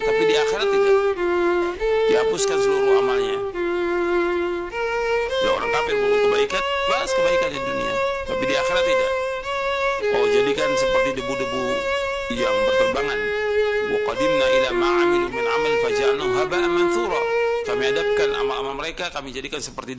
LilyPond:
\new Staff \with { instrumentName = "violin" } { \time 4/4 \tempo 4 = 102 a'4 g'4 f'4 a'4 | g'2 f'2 | ais'4 c''8 ais'8 gis'4 cis''4 | c''8. cis''4~ cis''16 c''2 |
cis''4 gis'4 c''4 cis''4~ | cis''4 c''4 gis'2 | c''4 f'4 ais'4 gis'8 fis'8 | f'4 ais'4 gis'2 | }